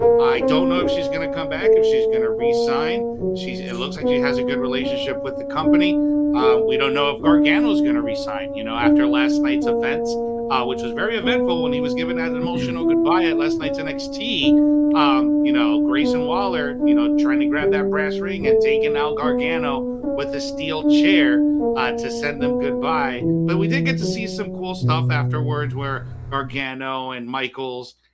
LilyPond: \new Staff \with { instrumentName = "tuba" } { \time 4/4 \tempo 4 = 75 ais8 c'8 cis'4 a4 ais4 | fis4 b4 cis'4 d'4 | a4 d'4 cis'4 d'4 | ais2 b2 |
e'4 cis'4 d'2 | b4 d'4 g4 a4 | b4 cis'4 d'4 ais4 | b4 e4 fis4 b,4 | }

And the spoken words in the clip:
I don't know if she's going to come back, if she's going to re-sign. She's. It looks like she has a good relationship with the company. Um, we don't know if Gargano is going to resign. You know, after last night's offense, uh, which was very eventful when he was given that emotional goodbye at last night's NXT. Um, you know, Grayson Waller, you know, trying to grab that brass ring and taking out Gargano with a steel chair uh, to send them goodbye. But we did get to see some cool stuff afterwards where Gargano and Michaels